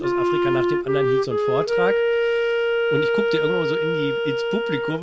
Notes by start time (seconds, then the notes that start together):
0.00 F4
0.84 G4
1.27 G#4
1.66 A#4